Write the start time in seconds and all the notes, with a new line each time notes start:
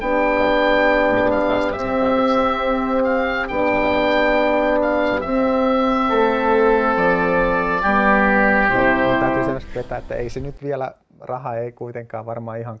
0.00 B3 D4 G4 G5
1.30 F5
1.72 C4 E5
3.03 F5
3.48 B3 D4 G5
4.82 F5
5.20 C4 E5
6.08 A3 A4
6.96 F3 D5
7.81 G3 B3 G4
8.69 C3 E4 C5